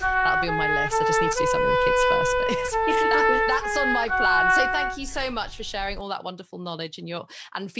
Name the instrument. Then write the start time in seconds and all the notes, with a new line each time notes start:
oboe
0.00 F#4
0.47 G#4
0.90 A4
1.35 B4
2.71 A4
3.61 G#4
4.08 F#4